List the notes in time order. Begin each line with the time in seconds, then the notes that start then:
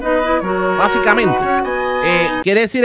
0.00 B3 D#4 B4 D#5
0.23 E4
0.40 F#3 F#4 A#4 C#5
0.80 F#4
1.05 E4
1.20 D#4 B4 F#5
1.40 C#4 C#5
1.63 B3 D#5 G#5
2.05 F4
2.24 D#4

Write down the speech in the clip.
básicamente. Eh, quiere decir...